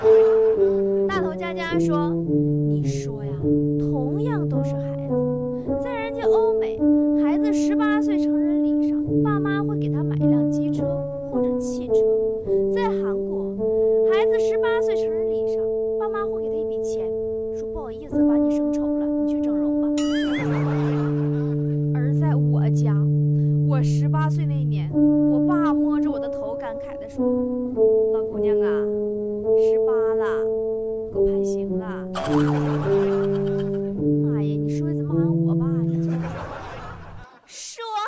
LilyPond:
\new Staff \with { instrumentName = "tuba" } { \time 4/4 \tempo 4 = 53 a8 g8 fis8 e8 d8 cis8 d4 | cis'8 b8 cis'8 a8 d'2 | d4 d'8 cis'8 b8 a8 g4 | a1 |
d'2 d2~ | d2 d'4 cis'4 | b8 a8 gis4 a4. g8 | fis8 d8 g4 d4 e4 | }